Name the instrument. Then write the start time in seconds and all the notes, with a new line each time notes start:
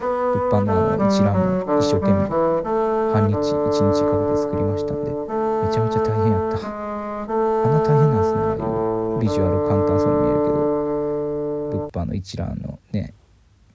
bassoon
0.00 B3
0.66 A3
0.97 G3
1.32 F#3
1.65 D3
2.00 G3
2.29 E3
2.63 A3
3.30 D3
5.27 A3
6.61 G#3
7.27 A3
8.57 A2
9.24 D3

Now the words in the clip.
物販のあの一覧も一生懸命半日一日かけて作りましたんで。めちゃめちゃ大変やった。あんな大変なんですね。ああいうビジュアル簡単そうに見えるけど。物販の一覧のね